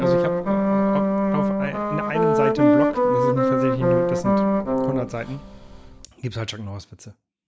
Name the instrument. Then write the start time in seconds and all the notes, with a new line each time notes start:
bassoon
0.00 F3
0.45 G3
1.71 G#3
2.12 A3
2.55 D4
2.94 B3
3.34 C4
3.80 F3
4.23 G3
4.64 C3